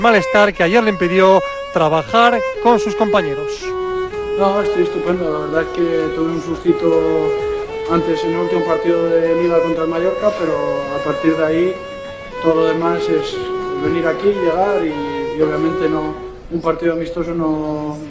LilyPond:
\new Staff \with { instrumentName = "violin" } { \time 4/4 \tempo 4 = 117 c''4 cis''2. | c''4 gis'2 fis'4 | gis'2 fis'2~ | fis'4 gis'2 a'4~ |
a'2 b'4 cis''4~ | cis''1 | b'8 a'8 gis'4 fis'2 | b'8 gis'8 ais'4 fis'2 | }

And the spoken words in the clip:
malestar que ayer le impidió trabajar con sus compañeros. No, estoy estupendo. La verdad es que tuve un sustito antes en el último partido de Liga contra el Mallorca, pero a partir de ahí todo lo demás es venir aquí, llegar y, obviamente no, un partido amistoso no,